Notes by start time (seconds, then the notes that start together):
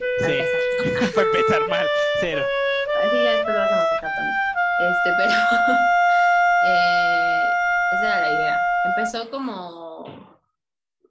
0.01 B4
1.13 A4
1.68 D5
2.31 C#5
2.86 D5
3.43 E5
4.02 G5
4.54 F5